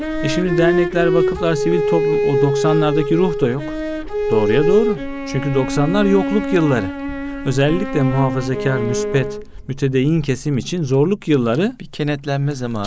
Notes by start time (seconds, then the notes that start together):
0.00 D#4
0.46 F4
0.92 F#4
1.35 G#4
3.58 D#4
4.08 G#4
4.96 C#4
7.66 C4
8.51 G#3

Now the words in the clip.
E şimdi dernekler, vakıflar, sivil toplum o 90'lardaki ruh da yok. Doğruya doğru. Çünkü 90'lar yokluk yılları. Özellikle muhafazakar, müspet, mütedeyyin kesim için zorluk yılları Bir kenetlenme zamanı.